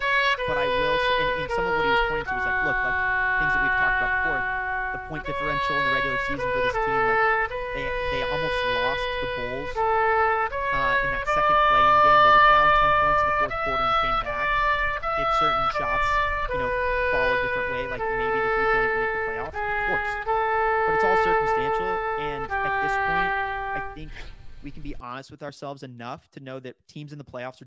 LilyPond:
\new Staff \with { instrumentName = "oboe" } { \time 4/4 \tempo 4 = 80 cis''8 b'4. ais'4 fis'4~ | fis'2. cis''4~ | cis''8 b'8 a'4 b'2~ | b'4 a'4 cis''4 d''4~ |
d''2 e''4 d''4 | e''4 d''4 b'2 | a'2 gis'4 a'4~ | a'2 g'2 | }